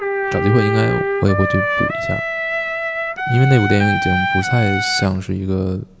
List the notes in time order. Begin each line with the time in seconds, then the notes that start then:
0.00 G4
1.27 D5
1.89 E5
3.16 F#5
3.79 G5
4.43 F#5